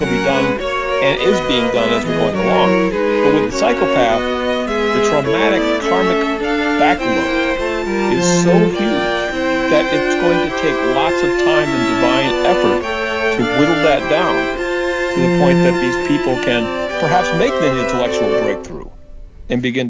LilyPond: <<
  \new Staff \with { instrumentName = "violin" } { \time 4/4 \tempo 4 = 103 fis''4 cis''4 dis''4 e''8 dis''8 | cis''4 b'4 cis''4 dis''4 | e''4 cis''8 d''8 e''4 f''4 | g''4 a''2 g''4~ |
g''2. a''4~ | a''2 g''4 f''4 | g''4 a''2.~ | a''4 g''4 e''4 d''4 | }
  \new Staff \with { instrumentName = "violin" } { \time 4/4 ais'8 b'8 cis''8 ais'8 b'4. gis'8 | ais'4 gis'4 fis'2 | gis'4 e'4 a'2 | c''4. ais'8 c''8 a'8 d''4 |
c''4. b'8 c''4. d''8 | e''4 d''4 cis''4 d''4 | c''1 | d''2 c''8 b'8 a'4 | }
  \new Staff \with { instrumentName = "viola" } { \time 4/4 cis'4 fis'2 b4 | fis'8 e'8 dis'4 cis'4 b4~ | b4 a8 b8 cis'4 d'4 | e'4 f'2. |
e'4 f'4 g'4 f'4 | e'4 f'4 a'2 | g'4 f'2.~ | f'4 g'2 fis'4 | }
  \new Staff \with { instrumentName = "cello" } { \time 4/4 fis8 gis8 ais4 b8 ais8 gis8 e8 | fis4 gis4 ais4 b4 | gis4 a2 d'4 | c'8 ais8 a8 g8 f4 ais4 |
c'4 d'4 e'4 f'4 | cis'4 b4 a4 d'4 | e'4 f'4 f4 f'8 e'8 | d'8 c'8 b4 c'2 | }
>>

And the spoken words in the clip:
will be done, and is being done as we're going along. But with the psychopath, the traumatic karmic backload is so huge that it's going to take lots of time and divine effort to whittle that down to the point that these people can perhaps make the intellectual breakthrough and begin